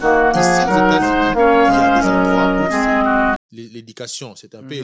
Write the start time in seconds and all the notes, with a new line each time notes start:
0.00 D#3 A#3 F#4 F#5
0.33 F3 G#4
0.66 F#3 D#4 A#4
1.00 G#3 C5
1.33 A#3 C#4 C#5 F5
1.67 G#3 C5
2.01 F#3 A#4 D#5
2.68 G#3 C4 G#4
3.04 F#4